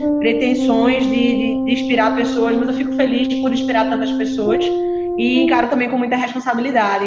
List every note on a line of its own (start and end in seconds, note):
0.00 0.57 D4
0.57 4.43 C4
4.46 5.33 F4
5.33 5.63 E4